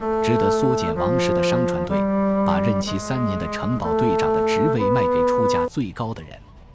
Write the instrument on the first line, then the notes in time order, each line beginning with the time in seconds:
bassoon
0.00 A3
0.94 F3
1.88 G3
2.85 G#3
3.83 A3
4.77 B3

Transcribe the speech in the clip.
只得缩减王室的商船队，把任期三年的城堡队长的职位卖给出价最高的人。